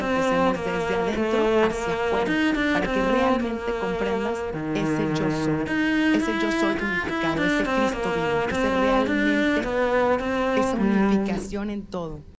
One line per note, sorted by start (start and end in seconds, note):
0.00 0.55 C4
0.55 1.11 A#3
1.15 1.70 A3
1.70 2.26 A#3
2.26 2.54 D#4
2.54 2.83 D4
2.85 3.40 C4
3.40 4.53 A#3
4.53 5.66 D#3
5.66 6.20 D#4
6.20 6.77 E4
6.79 7.07 F4
7.09 7.37 E4
7.37 7.65 D4
7.65 7.92 C4
7.92 8.49 A#3
8.50 9.06 C4
9.06 9.63 D4
9.63 10.19 B3
10.19 10.75 C4
10.77 11.34 G3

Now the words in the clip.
empecemos desde adentro hacia afuera para que realmente comprendas ese yo soy, ese yo soy unificado, ese Cristo vivo, ese realmente, esa unificación en todo,